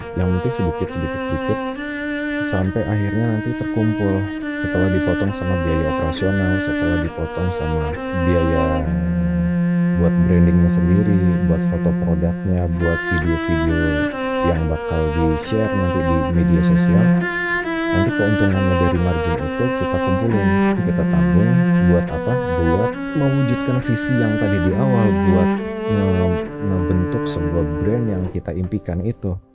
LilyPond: \new Staff \with { instrumentName = "cello" } { \time 4/4 \tempo 4 = 68 ais4 c'4 d'4 dis'4~ | dis'4 d'4 c'4 d'4 | ais4 c'4 f2~ | f2~ f8 f'8 e'8 d'8 |
c'8 ais4 c'4 f4 f'8 | e'8 d'8 c'8 ais8 c'4 g8 f8~ | f4 b4 cis'4 d'4 | g4 a4 d2 | }